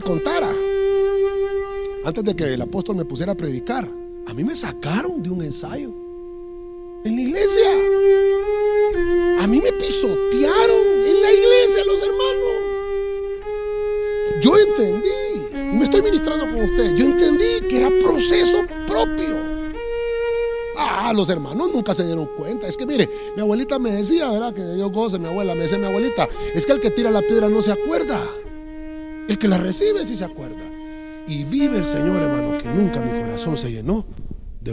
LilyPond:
\new Staff \with { instrumentName = "viola" } { \time 4/4 \tempo 4 = 57 g'2 f'2~ | f'2. g'4 | gis'8 f'8 g'2.~ | g'8. gis'2 cis'8 dis'8 f'16~ |
f'8. fis'8 f'8 dis'4 ais'4 gis'16~ | gis'1 | ais'4 gis'2 dis'4~ | dis'2 d'4 ais4 | }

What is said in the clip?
contara, antes de que el apóstol me pusiera a predicar, a mí me sacaron de un ensayo en la iglesia. A mí me pisotearon en la iglesia los hermanos. Yo entendí, y me estoy ministrando con usted, yo entendí que era proceso propio. Ah, los hermanos nunca se dieron cuenta. Es que mire, mi abuelita me decía, ¿verdad? Que Dios goce, mi abuela me decía mi abuelita, es que el que tira la piedra no se acuerda. El que la recibe sí se acuerda. Y vive el Señor, hermano, que nunca mi corazón se llenó de